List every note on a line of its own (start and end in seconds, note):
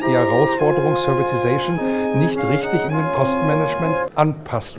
0.00 0.58 E4
0.00 0.59 G4
0.00 1.73 C5
0.00 0.58 A#5
0.58 1.74 F4
0.58 1.75 F4
0.58 2.33 G#5
1.73 2.37 C4
1.73 2.33 D#4
1.73 2.90 G#4
2.33 2.62 C#4
2.33 3.22 C#4
2.33 2.62 F5
2.62 2.91 D#4
2.62 2.89 F#5
2.89 4.08 F4
2.89 3.81 C#5
2.89 4.06 G#5
3.22 3.49 C4
3.49 3.78 A#3
3.81 4.08 C#4
3.81 4.08 C5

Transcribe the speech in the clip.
die Herausforderung Servitization nicht richtig im Kostenmanagement anpasst